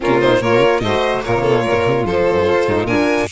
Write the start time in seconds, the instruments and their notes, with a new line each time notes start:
0.00 bassoon A#2, saxophone C#4, violin F4 A#4
0.21 saxophone D#4, violin C5
0.40 bassoon A#3, saxophone F4, violin A#4 C#5
0.79 bassoon A3, saxophone F#4, violin C5 D#5
1.23 bassoon A#3, saxophone F4, violin A#4 C#5
1.42 violin A4
1.63 bassoon A#2, violin A#4
2.05 bassoon F3, violin A4 C5
2.46 bassoon F4
2.68 bassoon D#4
2.86 bassoon D4, violin A#4 G#5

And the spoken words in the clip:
gera þessu móti herra undir höfði og því verður svo